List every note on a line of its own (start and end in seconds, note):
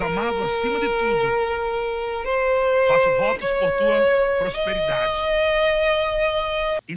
0.00 2.24 A#4
2.24 3.38 C5
3.40 4.53 C#5
4.53 6.79 D#5